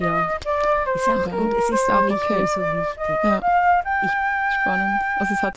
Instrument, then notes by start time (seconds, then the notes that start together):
flute
0.00 D#5
0.44 D5
0.85 C5
1.31 A#4
1.71 C5
2.09 D5
2.97 D#5
3.41 F5
3.84 G5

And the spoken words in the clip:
ja. Ist auch, Ja, und es ist, ist auch nicht okay. mehr so wichtig. Ja. Ich- Spannend. Also es hat